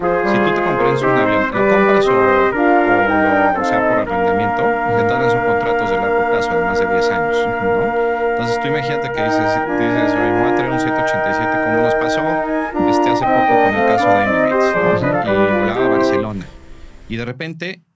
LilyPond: <<
  \new Staff \with { instrumentName = "flute" } { \time 4/4 \tempo 4 = 118 c''2. d''4 | dis''4 f''4 g''4 f''8 dis''8 | f''1~ | f''1~ |
f''2 g''4 gis''4~ | gis''4 g''2.~ | g''8 gis''8 ais''4 g''4 f''4 | dis''4 d''8 dis''16 f''16 d''4 c''4 | }
  \new Staff \with { instrumentName = "trumpet" } { \time 4/4 gis'2 g'8 c''8 b'4 | c''4 ais'2 a'4 | ais'1~ | ais'1~ |
ais'1~ | ais'1~ | ais'2 dis''4. d''8~ | d''8 c''4 b'16 a'16 b'4 g'4 | }
  \new Staff \with { instrumentName = "horn" } { \time 4/4 f'2 dis'4 g'4~ | g'4 f'4 dis'8 d'8 dis'4 | d'1~ | d'1~ |
d'2 dis'4 f'8 dis'8 | f'4 dis'2.~ | dis'4 f'4 dis'8 d'8 c'8 d'8 | dis'8 g'8 gis'8 d'8 g'8 f'8 e'4 | }
  \new Staff \with { instrumentName = "bassoon" } { \time 4/4 f8 g8 gis8 ais8 c'4 g4 | c'4 d'4 dis'4 c'4 | ais1~ | ais1~ |
ais2 dis'4 d'4~ | d'4 dis'2 dis4 | dis'4 d'4 c'8 ais8 a8 b8 | c'4 f4 g4 c4 | }
>>